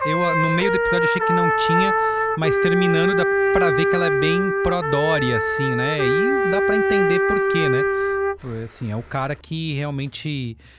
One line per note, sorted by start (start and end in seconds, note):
0.00 0.60 C5
0.61 1.19 A#4
1.19 2.39 A4
2.43 4.80 G4
4.80 5.98 A4
5.98 8.38 G4